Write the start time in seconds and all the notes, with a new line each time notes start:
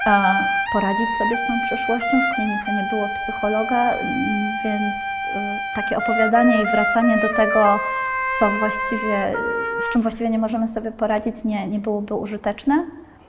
0.00 G5
0.66 A#5
1.32 G5
2.00 F5
2.32 G5
2.46 G#5
2.65 G5
5.98 F5
6.34 D#5
6.64 F5
7.00 D#5
7.32 D5
7.64 C5
9.33 A#4